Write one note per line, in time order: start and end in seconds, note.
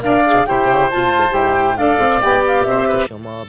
0.00 0.47 D4
0.00 0.22 A#4
0.00 0.47 D5
0.00 0.45 F5
0.26 0.47 G#4
0.45 0.91 E4
0.45 0.91 G4
0.45 1.77 C5
0.45 0.89 G5
0.90 1.30 F4
0.90 1.32 F4
0.90 1.33 A5
1.30 1.76 E4
1.30 1.74 G4
1.30 1.77 G5
1.77 1.99 D4
1.77 2.21 A4
1.77 2.66 D5
1.77 2.21 F5
1.99 2.21 C4
2.21 2.66 B3
2.21 3.07 G4
2.21 2.43 G5
2.47 2.62 F5
2.62 3.07 C4
2.62 3.06 E5
2.69 2.87 C5
2.87 3.07 B4